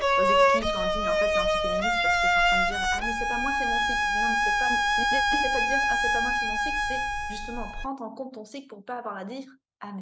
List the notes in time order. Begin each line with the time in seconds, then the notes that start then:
0.00 C#5
0.61 D#5
1.81 F5
2.71 F#5
3.01 G#5